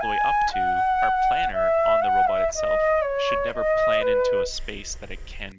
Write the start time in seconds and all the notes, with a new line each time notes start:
0.00 G#5
0.51 F#5
1.52 E5
2.01 F#5
2.26 E5
2.55 D#5
3.01 C#5
3.54 D#5
4.00 B4